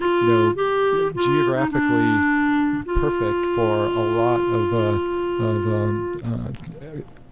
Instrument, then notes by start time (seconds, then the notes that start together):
clarinet
0.00 F4
0.55 G4
1.14 F4
1.54 D#4
1.71 D4
2.85 F4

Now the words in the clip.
you know geographically perfect for a lot of uh, of um, uh,